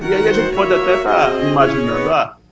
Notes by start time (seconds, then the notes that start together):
0.00 D#3 F#4 A#4 F#5
0.27 C5
0.52 A#3 C#5 E5
1.05 C4 G#4 D#5
1.59 C#4 E4 C#5
1.84 B3 D#4